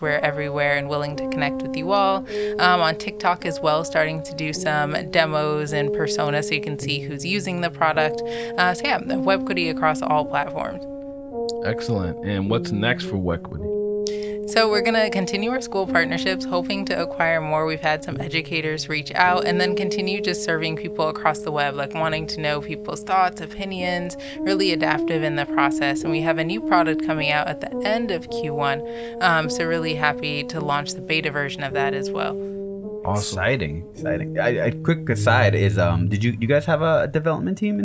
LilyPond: \new Staff \with { instrumentName = "tuba" } { \time 4/4 \tempo 4 = 53 cis'4 c'4 gis4 cis'4 | fis4 gis4 cis4 ais4 | c'4 cis'4 ais4 f8 fis8 | gis4 ais4 c'4 cis'4 |
cis4 gis2.~ | gis4 cis'8 dis'8 e'8 dis'8 e'8 dis'8 | cis'8 b8 ais4 b4 fis4 | g4 gis4 dis4 gis,4 | }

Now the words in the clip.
We're everywhere and willing to connect with you all. Um, on TikTok as well, starting to do some demos and personas so you can see who's using the product. Uh, so yeah, WebQuity across all platforms. Excellent. And what's next for WebQuity? So we're going to continue our school partnerships, hoping to acquire more. We've had some educators reach out and then continue just serving people across the web, like wanting to know people's thoughts, opinions, really adaptive in the process. And we have a new product coming out at the end of Q1. Um, so really happy to launch the beta version of that as well. Awesome. Exciting, exciting. I, a quick aside is, um, did you you guys have a development team in